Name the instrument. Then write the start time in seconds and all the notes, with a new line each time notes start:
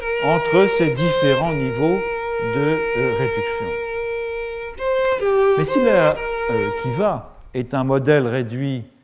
violin
0.00 A#4
0.96 C5
1.44 A#4
4.78 C5
5.20 G4
5.67 C5
6.15 A#4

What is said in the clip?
entre ces différents niveaux de euh, réduction. Mais si la Kiva est un modèle réduit